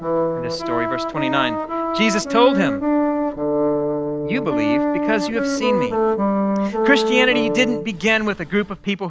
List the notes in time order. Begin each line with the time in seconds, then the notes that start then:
0.00 E3
0.58 E4
1.13 D#4
1.68 E4
2.24 C#4
2.79 D4
3.35 D3
4.47 D4
5.34 C#4
5.59 B3
5.89 A3
6.16 G3
6.71 A3
7.27 D3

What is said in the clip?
in this story, verse 29 Jesus told him, You believe because you have seen me. Christianity didn't begin with a group of people